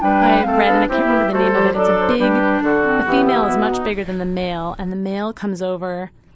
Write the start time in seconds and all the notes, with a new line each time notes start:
0.00 G3 D4 B4 G5
0.42 A3 C4 A4 F5
0.65 B3 D4
0.88 C4 E4 G4 E5
1.06 B3
1.29 A3 F#4 A4 C5
1.52 G3 G4
1.73 F#3 D4 A4 D5
1.99 C5
2.17 G3 D4 G4 B4
2.62 D3 F#4 A4
2.82 C4
3.03 E3 B3 G4
3.26 E4
3.44 B2 F#4
3.70 D#4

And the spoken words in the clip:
I've read and I can't remember the name of it. It's a big the female is much bigger than the male and the male comes over